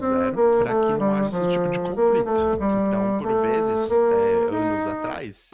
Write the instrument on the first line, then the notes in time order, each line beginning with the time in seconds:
bassoon
0.00 C4
0.35 A#3
0.66 A3
0.98 G3
1.31 F3
1.95 A#3
2.24 A3
2.59 G3
3.23 A3
3.88 A#3
4.50 D#4